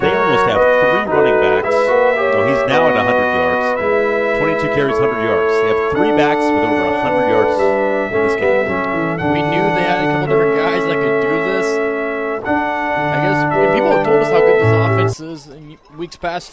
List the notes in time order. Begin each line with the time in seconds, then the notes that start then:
0.00 F#3 F#4 A#4 C#5
0.52 B3 B4 D#5
1.06 A3 D#4 F#4 B4
1.63 G#3 E4 B4 E5
1.87 A#3 F#4
2.16 G4 C#5
2.69 B3 F#4 B4 D#5
3.76 G#3 E4 E5
4.86 A3 A4 C#5
5.94 D4 F#5
6.75 C#4
7.03 B3 B4
7.30 A3
7.56 G3 E5
8.11 A3 C#4 A4
8.38 G3 B3
8.66 F#3 C#4
8.92 E3
9.18 D3 D4 F#5
9.47 E3
9.73 F#3
9.98 D3
10.25 A3 C#4 E5
12.44 D4 F#5
12.95 D3
13.50 G3 B4 E5
13.79 F#5
13.91 G5
14.04 A3 A4 E5
14.33 B3
14.58 A2 C#4
14.86 G4